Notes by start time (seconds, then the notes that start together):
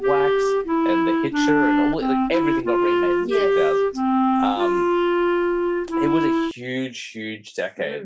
0.00 G4
0.64 E4
1.29 D4
1.98 C4
2.29 E4
2.63 F4
3.27 G4
3.92 C4
4.56 F4
5.88 E4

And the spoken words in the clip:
Wax and The Hitcher and all like everything got remade in the Yes. 2000s. Um, it was a huge, huge decade.